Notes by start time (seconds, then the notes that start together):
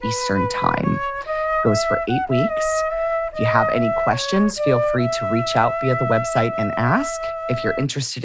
0.00 B4
0.82 C#5
1.25 D#5
1.65 E5
2.07 F#5
2.29 E5
2.48 D#5
2.89 E5
3.32 D#5
3.74 E5
4.10 C#5
4.56 D5
4.97 E5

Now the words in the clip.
Eastern Time. Goes for eight weeks. If you have any questions, feel free to reach out via the website and ask. If you're interested